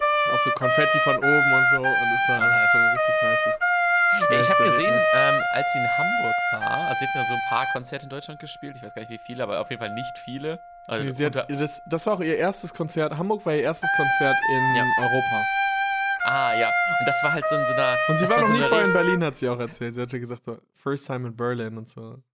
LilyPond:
\new Staff \with { instrumentName = "trumpet" } { \time 4/4 \tempo 4 = 100 d''4 dis''4 f''4 g''4 | f''4 dis''4 f''4 d''4 | dis''4 f''2 g''4~ | g''4 f''2.~ |
f''1~ | f''2. g''4 | a''4 g''2 f''4~ | f''4 dis''4. d''16 c''16 ais'4 | }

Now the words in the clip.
auch so Konfetti von oben und so und es war Ah, nice. so ein richtig nices. Ja, ich habe gesehen, ähm, als sie in Hamburg war, also sie hat ja so ein paar Konzerte in Deutschland gespielt, ich weiß gar nicht wie viele, aber auf jeden Fall nicht viele. Also Nee, hat, das, das war auch ihr erstes Konzert. Hamburg war ihr erstes Konzert in Ja. Europa. ah, ja. Und das war halt so in so einer. Und sie das war noch so nie vorher in Berlin, hat sie auch erzählt. Sie hatte gesagt, so, first time in Berlin und so.